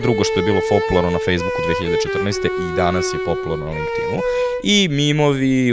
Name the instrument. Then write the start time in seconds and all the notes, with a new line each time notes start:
violin
0.00 A4
1.37 B4
1.85 A4
2.06 G4
2.30 F#4
3.71 A#4
4.17 B4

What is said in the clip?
drugo što je bilo popularno na Facebooku 2014. i danas je popularno na LinkedInu i mimovi